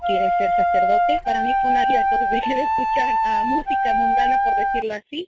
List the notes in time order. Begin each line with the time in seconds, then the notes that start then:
0.00 F5
1.24 G5
2.41 A5
3.65 G5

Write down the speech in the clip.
quiere ser sacerdote. Para mí fue una vida, entonces dejé de escuchar ah, música mundana, por decirlo así,